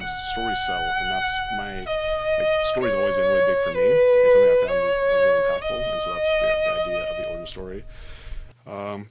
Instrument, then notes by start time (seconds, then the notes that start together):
violin
0.00 F#5
1.86 D#5
2.81 C#5
3.74 B4
4.67 C#5
5.61 D#5